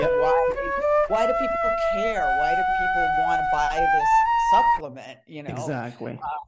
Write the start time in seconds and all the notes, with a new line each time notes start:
0.00 B4
0.55 C#5
0.80 D5
1.09 E5
2.14 F#5
3.75 G5
3.99 A5
4.24 A#5